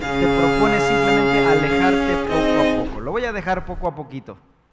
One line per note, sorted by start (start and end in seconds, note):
0.00 1.69 C#3
0.00 2.29 C#4
0.00 2.85 G#4
0.00 2.26 F5
1.69 2.26 C#4
2.27 2.84 C4
2.27 2.85 D#4
2.27 2.85 D#5